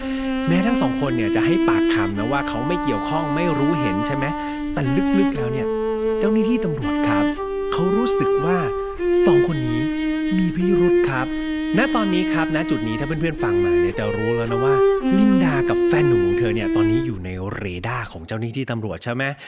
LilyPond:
\new Staff \with { instrumentName = "viola" } { \time 4/4 \tempo 4 = 112 c'2 e'2 | d'1~ | d'4 cis'4 a2~ | a8. d'4 g'2~ g'16~ |
g'8. f'4 dis'2 f'16~ | f'8. dis'2.~ dis'16~ | dis'4 f'4 ais'4 g'4 | c'4 f'2 e'4 | }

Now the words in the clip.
แม้ทั้งสองคนเนี่ยจะให้ปากคำนะว่าเขาไม่เกี่ยวข้องไม่รู้เห็นใช่ไหมแต่ลึกๆแล้วเนี่ยเจ้าหน้าที่ตำรวจครับเขารู้สึกว่าสองคนนี้มีพิรุษครับณตอนนี้ครับณจุดนี้ถ้าเพื่อนๆฟังมาเนี่ยจะรู้แล้วนะว่าลินดากับแฟนหนุ่มของเธอเนี่ยตอนนี้อยู่ในเรดาร์ของเจ้าหน้าที่ตำรวจใช่ไหม